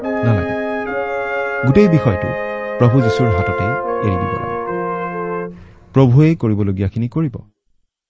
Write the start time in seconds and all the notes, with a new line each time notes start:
0.00 C4 G#4 D#5 G#5
0.86 C#4 C#5 F5
1.69 G#3 C5 D#5
2.96 A3 F4 F5
3.82 A#3 C#5
4.27 A#4
4.66 F3 C5
5.11 A4